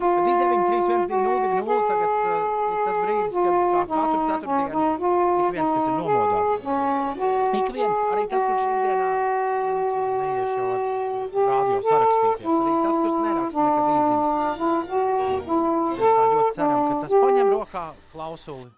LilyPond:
\new Staff \with { instrumentName = "saxophone" } { \time 4/4 \tempo 4 = 109 f'2 fis'4 gis'4~ | gis'2 f'4 dis'4 | cis'8 dis'8 f'4 dis'4 gis'4 | cis'4 fis'4 gis'4 fis'4~ |
fis'1~ | fis'8 g'4 a'4 e'4.~ | e'8 d'2 e'8 fis'4 | e'4 a'4 d'4 g'4 | }